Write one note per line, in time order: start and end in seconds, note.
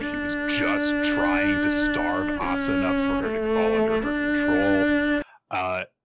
0.00 2.40 D4
2.43 3.23 C#4
3.23 4.03 A3
4.03 5.22 D4